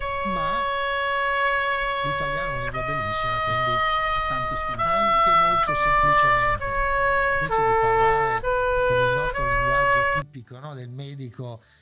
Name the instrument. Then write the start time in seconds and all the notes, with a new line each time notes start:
oboe
0.00 C#5
2.73 D#5
4.77 E5
5.67 D5
6.60 C#5
7.49 A4
8.43 B4
9.33 C#5